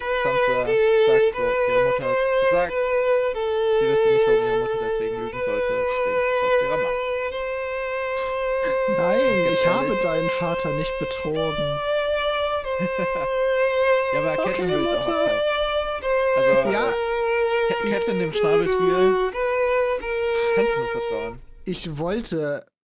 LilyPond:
\new Staff \with { instrumentName = "violin" } { \time 4/4 \tempo 4 = 90 b'4 a'4 b'4 c''4 | b'4 a'2. | b'2. c''4~ | c''1~ |
c''4 d''2 c''4~ | c''2 d''2 | c''4 ais'2~ ais'8 gis'8 | fis'4 b'4 ais'2 | }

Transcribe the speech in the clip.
Sansa sagt so, ihre Mutter hat es gesagt. Sie wüsste nicht, warum ihre Mutter deswegen lügen sollte. Deswegen vertraut sie ihrer Mom. Nein, ich habe ehrlich- deinen Vater nicht betrogen. ja, aber Okay, Catelyn würde ich auch abkaufen. Also, ja, ich- Catelyn, dem Schnabeltier, kannst du nur vertrauen. ich wollte,